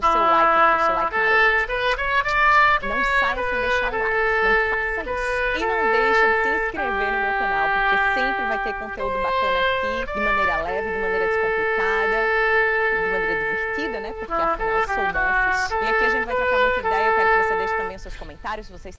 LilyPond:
\new Staff \with { instrumentName = "oboe" } { \time 4/4 \tempo 4 = 107 e'2 a'4 b'8 cis''8 | d''4 cis''4 b'4 a'4~ | a'4 b'4 a'2 | g'1 |
c''2 d''4 a'4~ | a'1~ | a'4. e'8 a'8 g'8 fis'4 | a'4 b'4 a'2 | }